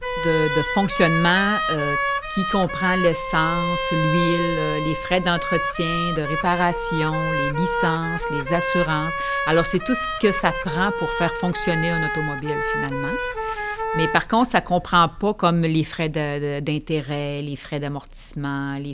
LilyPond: \new Staff \with { instrumentName = "oboe" } { \time 4/4 \tempo 4 = 135 b'2 cis''4 dis''4 | cis''4 dis''4 cis''4 c''4~ | c''1 | cis''4 dis''4 cis''8 c''8 ais'4 |
c''4 ais'4 gis'8 ais'8 c''4 | cis''2 dis''4 cis''8 c''8 | ais'2 gis'2 | a'4 b'4 a'8 gis'8 a'4 | }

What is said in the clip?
de, fonctionnement euh, qui comprend l'essence, l'huile, euh, les frais d'entretien, de réparation, les licences, les assurances. Alors, c'est tout ce que ça prend pour faire fonctionner un automobile, finalement. Mais par contre, ça ne comprend pas comme les frais d'intérêt, les frais d'amortissement, les